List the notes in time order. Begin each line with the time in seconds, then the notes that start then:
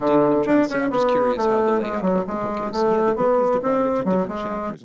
0.00 D3
0.45 D4
0.69 C#4
0.90 B3
1.36 A3
1.81 G#3
2.01 F#3
2.27 G#3
2.71 A3
3.15 B3
3.62 C4
4.04 F#3
4.28 G#3